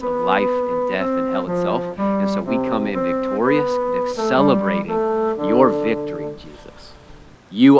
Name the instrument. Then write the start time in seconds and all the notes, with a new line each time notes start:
bassoon
0.00 B3
0.98 C4
1.46 F3
1.97 G3
2.44 C3
2.92 C4
3.42 B3
4.16 A3
4.35 G3
4.87 A3
5.36 D3